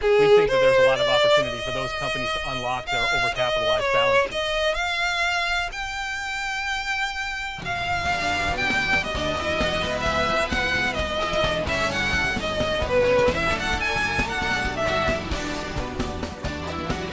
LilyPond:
\new Staff \with { instrumentName = "violin" } { \time 4/4 \tempo 4 = 126 gis'4 c''4 d''4 dis''4~ | dis''2 f''4 dis''4 | cis''4 dis''4 f''2 | g''1 |
f''2 g''4 dis''4~ | dis''4 e''4 fis''4 dis''4~ | dis''8 e''8 fis''4 dis''4 b'4 | e''8 fis''8 gis''4 fis''4 e''4 | }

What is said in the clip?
we think that there's a lot of opportunity for those companies to unlock their overcapitalized balance sheets.